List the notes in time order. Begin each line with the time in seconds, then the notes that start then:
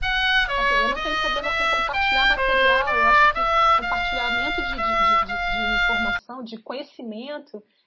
0.02 F#5
0.47 C#5
0.95 D#5
1.42 E5
1.93 G5
2.37 C5
2.86 D5
3.34 E5
3.81 F5
4.77 E5
5.28 F5